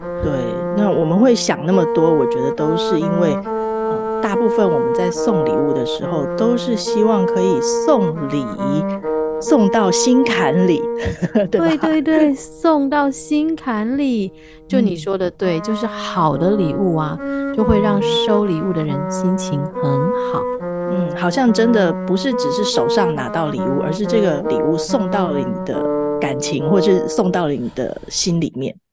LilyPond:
\new Staff \with { instrumentName = "bassoon" } { \time 4/4 \tempo 4 = 70 f2 ais4 a8 g8 | a4 ais4 dis4 f4 | ais4. gis8 g8 dis8 ais4~ | ais4 dis2.~ |
dis2 gis4 cis4 | cis'8 b8 ais8 gis8 fis4 b4 | f4 fis4 b8 ais8 gis8 fis8 | f8 dis8 fis4 d4 dis4 | }